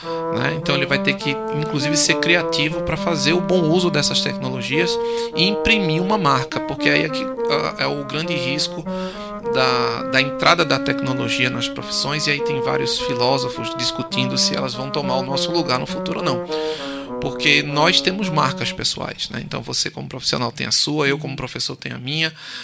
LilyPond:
\new Staff \with { instrumentName = "bassoon" } { \time 4/4 \tempo 4 = 102 e4 f8 g8 a4 d'8 d8 | e8 f8 g2. | ais4 dis2 dis'8 d'8 | c'8 ais8 gis4 f4 fis8 gis8 |
ais4 c'4 cis'2 | gis4 ais4 b4 e'4 | g4 gis8 fis8 f4 fis8 f8 | dis8 cis8 b,4 cis4 fis4 | }